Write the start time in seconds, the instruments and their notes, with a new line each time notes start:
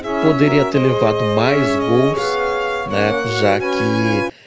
0.00 double bass C#4, horn E4, saxophone G#4, violin E5
0.37 horn F#4, saxophone A#4
0.72 double bass G#3, horn G#4, saxophone C5, violin D#5
1.44 double bass C#4, saxophone C#5, violin E5
1.80 violin D#5
2.16 double bass B3, violin F5
2.89 double bass A#3, horn C#4, violin F#5
3.24 horn F#4
3.58 double bass C#4, saxophone B4, violin G#5
3.98 horn F4